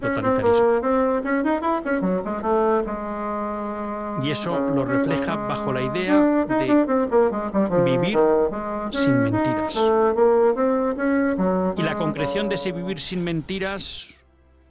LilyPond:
\new Staff \with { instrumentName = "bassoon" } { \time 4/4 \tempo 4 = 148 cis'8 c'8 ais4 c'4 cis'8 dis'8 | e'8 cis'8 fis8 gis8 a4 gis4~ | gis2. cis4 | cis'8 cis8 gis2 d'4 |
dis'8 d'8 c'8 ais8 gis8 g8 f4 | dis4 gis4 cis'4 dis'4 | a4 ais4 c'4 cis'4 | fis4 gis4 cis2 | }